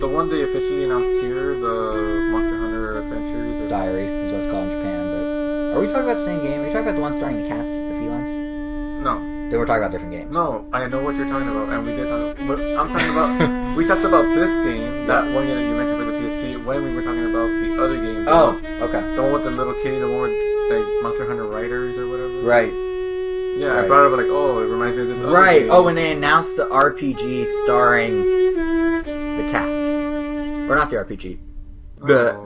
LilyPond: \new Staff \with { instrumentName = "viola" } { \time 4/4 \tempo 4 = 62 fis'2 e'4 d'4~ | d'1~ | d'2.~ d'16 cis'8.~ | cis'16 d'8 cis'16 d'16 b4 e'4 d'8.~ |
d'4~ d'16 e'2 dis'8.~ | dis'16 gis'2 fis'4.~ fis'16~ | fis'1 | gis'4 fis'8 e'8 d'2 | }